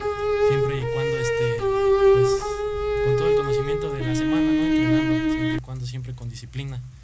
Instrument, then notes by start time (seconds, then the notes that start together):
viola
0.00 G#4
0.81 A#4
1.59 G4
2.40 G#4
4.00 D#4